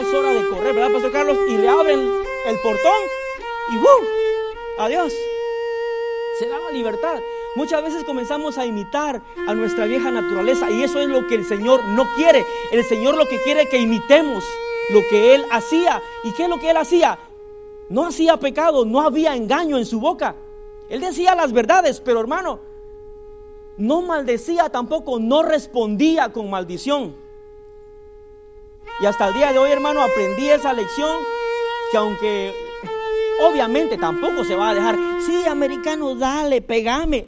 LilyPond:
\new Staff \with { instrumentName = "violin" } { \time 4/4 \tempo 4 = 53 g'8 gis'8 g'4 c''4 ais'8 a'8 | ais'1~ | ais'16 f'2 ais'4 c''8.~ | c''16 ais'2. gis'8.~ |
gis'1~ | gis'1~ | gis'4. ais'8 c''4 ais'4~ | ais'4 a'4 f'2 | }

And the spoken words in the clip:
es hora de correr, ¿verdad, Pastor Carlos? Y le abren el portón y ¡bum! Adiós. Se da la libertad. Muchas veces comenzamos a imitar a nuestra vieja naturaleza y eso es lo que el Señor no quiere. El Señor lo que quiere es que imitemos lo que Él hacía. ¿Y qué es lo que Él hacía? No hacía pecado, no había engaño en su boca. Él decía las verdades, pero hermano, no maldecía tampoco, no respondía con maldición. Y hasta el día de hoy, hermano, aprendí esa lección que aunque obviamente tampoco se va a dejar, sí, americano, dale, pegame,